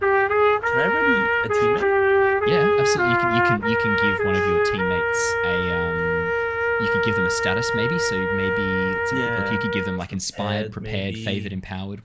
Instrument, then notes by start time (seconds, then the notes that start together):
trumpet
0.01 G4
0.29 G#4
0.62 A#4
1.49 G#4
1.80 G4
2.40 G#4
2.98 F4
3.62 A#4
4.18 G#4
4.78 A#4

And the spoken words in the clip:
Can I ready a teammate? Yeah, absolutely. You can you can you can give one of your teammates a um, you could give them a status maybe. So maybe let's have a look. You could give them like inspired, Prepared, prepared, favored, empowered.